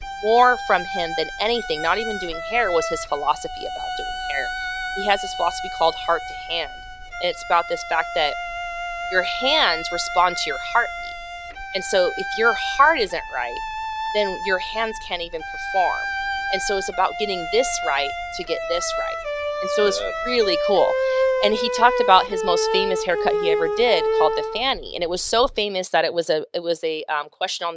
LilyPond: \new Staff \with { instrumentName = "violin" } { \time 4/4 \tempo 4 = 78 g''2 fis''4 e''4 | fis''1~ | fis''4~ fis''16 f''2~ f''8.~ | f''2. g''4~ |
g''4 a''2. | g''2 f''2 | e''4 d''4 e''8 d''8 c''4 | b'4 a'4 gis'4 a'4 | }